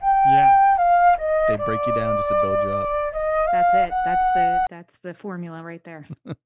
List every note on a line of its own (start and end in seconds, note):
0.00 0.77 G5
0.77 1.16 F5
1.17 1.56 D#5
1.57 3.12 D5
3.12 3.47 D#5
3.47 3.86 F5
3.89 4.67 F#5